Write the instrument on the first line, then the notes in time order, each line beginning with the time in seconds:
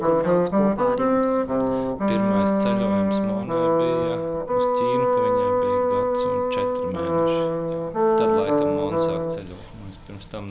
bassoon
0.00 E3
0.24 F3
0.51 G3
0.76 B3
0.97 C4
1.46 C3
1.99 G3
3.46 E3
4.46 B3
6.93 E3
7.93 A3
8.45 D3
8.89 E3